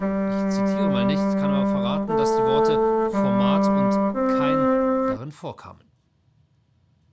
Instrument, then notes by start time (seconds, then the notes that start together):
bassoon
0.00 G3
2.07 A3
3.11 G3
4.13 C4